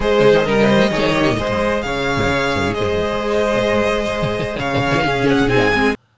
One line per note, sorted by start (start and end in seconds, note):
0.00 0.45 G#3
0.00 0.44 G#4
0.00 0.46 C5
0.00 1.82 D#5
0.44 0.91 G3
0.44 0.90 A#4
0.44 0.66 A#4
0.66 0.89 C5
0.90 1.36 D#3
0.90 1.14 G#4
0.90 1.36 C#5
1.14 1.37 G4
1.38 1.83 G#3
1.38 5.04 G#4
1.38 1.84 C5
1.82 2.74 C#3
1.82 2.76 C#5
1.82 2.73 F5
2.73 4.57 G#3
2.73 4.58 C5
2.73 4.57 D#5
4.57 5.02 C#3
4.57 5.04 C#5
4.57 5.27 F5
5.04 5.48 C#4
5.04 5.95 G#4
5.29 5.49 F#5
5.48 5.71 C4
5.48 5.71 D#4
5.48 5.95 G#5
5.74 5.95 G#3
5.74 5.95 C4